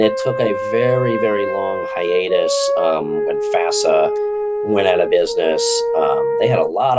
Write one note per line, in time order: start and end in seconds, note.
0.00 2.25 C5
2.26 2.97 C#5
2.97 5.22 G#4
5.25 6.74 A#4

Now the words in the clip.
it took a very very long hiatus um, when FASA went out of business. Um, they had a lot